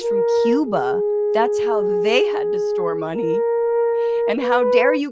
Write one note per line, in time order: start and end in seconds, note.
0.00 0.62 A#4
0.63 3.12 G#4
3.12 4.37 A#4
4.37 4.99 B4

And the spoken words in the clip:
from cuba that's how they had to store money and how dare you